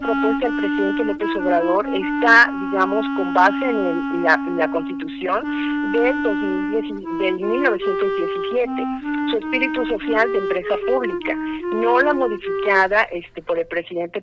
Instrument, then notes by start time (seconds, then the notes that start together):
clarinet
0.00 C#4
0.40 D4
1.19 E4
1.38 D4
1.58 E4
1.80 C#4
1.99 D4
2.39 C#4
5.39 D4
7.01 E4
7.38 F4
7.78 G4
8.62 C4
9.00 D4
9.38 D#4
9.98 D4
10.19 G4
10.60 G#4
10.80 G4
11.00 F4
11.19 D#4
11.59 F4
12.41 G4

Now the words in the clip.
propuesta del presidente López Obrador está, digamos, con base en la, la, Constitución del 2010, del 1917 su espíritu social de empresa pública, no la modificada este, por el presidente